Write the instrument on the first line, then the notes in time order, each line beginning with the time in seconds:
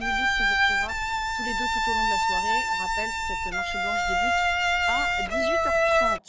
violin
0.00 G5
0.88 A5
3.51 F5
5.30 E5